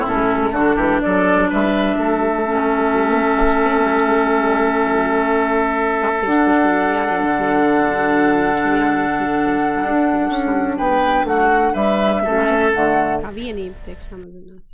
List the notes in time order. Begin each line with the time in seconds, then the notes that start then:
0.00 A2 C#4 E4
0.06 A4
0.51 D3 D4 F#4
0.76 E3 G4
1.01 F#3 A4 D5
1.49 G3 B4 E5
1.96 A3 A4
2.44 C#4
6.25 D4 F#5
7.22 D3
9.81 D4
10.29 C#4
10.77 B3 B4 G5
11.23 A3 F#4 F#5
11.73 G3 B4 E5
12.24 A3 C#4 A4
12.73 D3 A3 F#5